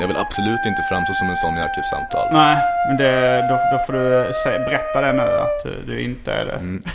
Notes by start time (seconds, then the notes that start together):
0.00 G#5
0.33 G5
2.09 F5
2.98 D#5
3.26 F5
3.89 D#5
5.06 D5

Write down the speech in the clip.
Jag vill absolut inte framstå som en sån i Arkivsamtal. Nej, men det, då, då får du sä- berätta det nu att du, inte är det.